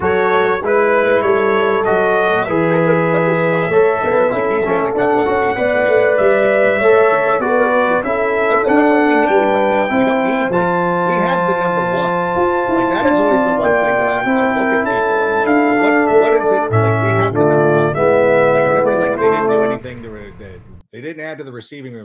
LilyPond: <<
  \new Staff \with { instrumentName = "trumpet" } { \time 4/4 \tempo 4 = 97 cis''4 b'4 cis''4 dis''4 | e''1 | fis''2 e''2 | d''4 e''4 fis''4 g''4~ |
g''4 a''2.~ | a''2 g''2 | a''4 f''4 e''8 d''8 e''4 | d''4 e''4. d''8 c''8 d''8 | }
  \new Staff \with { instrumentName = "horn" } { \time 4/4 a'4 b'4 a'2 | b'2 cis''8 b'8 a'4~ | a'4 d''2 cis''4 | b'4 a'2 b'4 |
c''1~ | c''4 d''2 c''8 ais'8 | a'2.~ a'8 g'8 | f'4 e'2. | }
  \new Staff \with { instrumentName = "trombone" } { \time 4/4 fis'4 e'2 fis'4 | gis'2 a'4 e'8 cis'8 | d'8 fis'8 b'2 a'4 | fis'4 e'4 d'2 |
e'4 f'2.~ | f'2. e'4~ | e'4. d'4. cis'4 | a4 b2 a4 | }
  \new Staff \with { instrumentName = "tuba" } { \time 4/4 fis4 gis4 g4 fis4 | e2 a8 b8 cis'8 a8 | d'8 cis'8 b8 a8 g4 a4 | b4 cis'4 d'4 g4 |
c'4 f2. | f'8 e'8 d'8 c'8 ais4 c'4 | cis'4 d'4 a4 a,4 | d4 gis2 a4 | }
>>